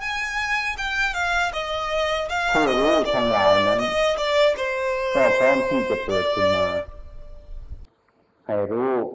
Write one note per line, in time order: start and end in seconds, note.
0.00 0.76 G#5
0.77 1.14 G5
1.14 1.52 F5
1.53 2.29 D#5
2.29 2.66 F5
2.66 3.04 D#5
3.04 3.78 D5
3.78 4.16 D#5
4.17 4.55 D5
4.56 6.08 C5
6.09 6.85 D5